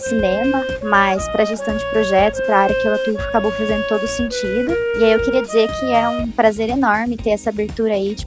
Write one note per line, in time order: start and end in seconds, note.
0.00 0.78 C5
0.80 1.16 C#5
1.16 1.55 D#5
1.58 2.34 C#5
2.34 3.12 C5
3.13 4.30 C#5
4.30 4.69 B4
4.69 5.47 A#4
5.47 6.24 D#5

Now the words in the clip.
cinema, mas para gestão de projetos, para a área que eu atuo, acabou fazendo todo sentido. E aí eu queria dizer que é um prazer enorme ter essa abertura aí de